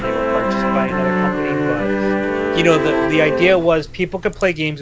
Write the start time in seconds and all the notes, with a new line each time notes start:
0.00 A3 C4 E4 C5
0.44 G3
0.90 F#3 D4 A4
1.32 D3 F#4
1.77 G3 G4 B4
2.24 A3
2.66 C4 E4 A4
3.10 A3 C4 B4
3.29 C5